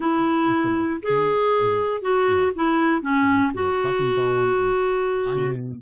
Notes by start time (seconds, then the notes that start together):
0.00 E4
1.02 G#4
2.01 F#4
2.55 E4
3.01 C#4
3.53 F#4